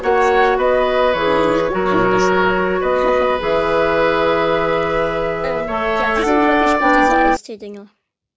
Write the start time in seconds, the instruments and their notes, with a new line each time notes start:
0.00 bassoon A#3, clarinet F#4, oboe C#5, flute F#5
0.57 bassoon B3, oboe B4, flute D#5
1.13 bassoon E3, clarinet G#4, flute C#5
1.70 bassoon F#3, clarinet F#4, oboe A#4
2.80 bassoon B3, oboe B4, flute D#5
3.39 bassoon E3, clarinet G#4, flute E5
5.67 bassoon A3, clarinet A4, oboe C#5
6.20 bassoon D4, flute F#5
6.26 oboe D5
6.80 bassoon B3, clarinet D4, flute G5
7.07 clarinet E4